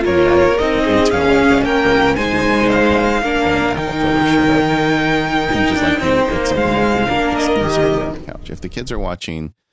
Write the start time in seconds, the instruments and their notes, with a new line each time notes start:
0.00 cello A#3, viola F4, violin A#4 C#5
0.57 cello C4, viola D#4, violin D#5
0.84 violin G#4
1.10 viola C#4, cello C#4, violin F5
1.61 cello A#3, violin A#4 G5
2.15 cello G#3, viola D#4, violin C5 G#5
2.71 violin F5
3.22 cello A#3, viola D4, violin A#4
3.75 cello D#3, viola D#4, violin G5
5.51 cello D#4
5.75 cello D4
6.00 cello C4, violin C5
6.31 cello A#3
6.54 cello G#3, violin F5
7.06 cello A#3, viola D4, violin A#4
7.35 violin D#5
7.60 cello D#3, viola G4